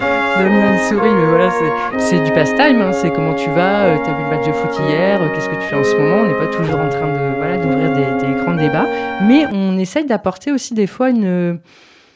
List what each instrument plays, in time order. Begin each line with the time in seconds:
0.00 trombone C#4, tuba C#4, horn G#4, trumpet F5
0.44 tuba C4, trombone D#4, trumpet D#5
0.95 tuba A#3, trombone F4, horn A#4, trumpet C#5
1.90 tuba C4, trombone D#4, horn G#4, trumpet D#5
2.82 tuba C#4, trombone C#4, trumpet F5
3.78 tuba A#3, horn A#4
4.75 tuba F#3, trumpet D#5
5.69 tuba G#3, trombone C4, horn G#4
6.68 tuba C#3, trombone C#4, trumpet F5
7.62 tuba C4
8.55 tuba A#3, horn A#4, trumpet G5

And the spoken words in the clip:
Damien, il sourit, mais voilà, c'est du pastime, hein, c'est comment tu vas, euh, t'as vu le match de foot hier, euh, qu'est-ce que tu fais en ce moment, on n'est pas toujours en train de voilà d'ouvrir des, des grands débats, mais on essaye d'apporter aussi des fois une